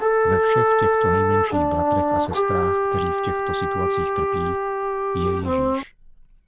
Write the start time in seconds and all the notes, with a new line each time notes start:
0.00 A4
1.51 D4
2.33 G4
5.44 C4